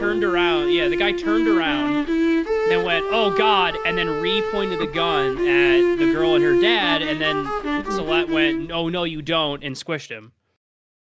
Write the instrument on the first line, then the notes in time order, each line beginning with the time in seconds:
viola
0.00 F4
1.22 E4
1.64 D4
2.07 E4
2.45 A4
2.90 G4
3.69 A4
4.94 G4
5.37 F4
5.98 E4
6.16 F4
6.80 D4
7.00 D#4
7.24 G4
7.44 G#4
7.63 D4
7.84 G4
8.07 F4
8.27 E4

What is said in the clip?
turned around. Yeah, the guy turned around, then went, "Oh God!" and then re-pointed the gun at the girl and her dad, and then. Suletta went, "No, no, you don't," and squished him.